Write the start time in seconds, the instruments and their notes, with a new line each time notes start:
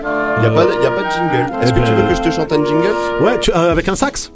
0.00 bassoon D3, clarinet A3, oboe F4, flute D5
0.51 bassoon A#3, clarinet F4, oboe A#4
0.98 bassoon D#4, clarinet D#4, flute G5
1.25 clarinet D4
1.47 bassoon A3, clarinet C4, oboe C5, flute F5
2.47 bassoon A#3, clarinet F4, oboe A#4, flute D5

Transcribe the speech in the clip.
Il n'y a, Euh, pas de- y a pas de jingle. Est-ce eh que tu ben- veux que je te chante un jingle? Ouais tu, euh, avec un sax?